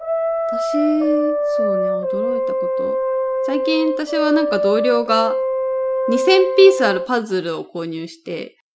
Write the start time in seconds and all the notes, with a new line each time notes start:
0.00 E5
1.00 D5
2.02 C5
4.06 D5
5.07 C5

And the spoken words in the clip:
私、そうね、驚いたこと。最近私はなんか同僚が 2000ピースあるパズルを購入して、